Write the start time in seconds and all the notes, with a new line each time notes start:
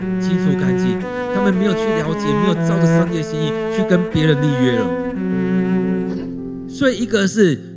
0.00 F#3
1.01 B3
1.53 A3
2.05 G#3
2.55 E3
3.08 A3
4.14 B3
5.14 F#3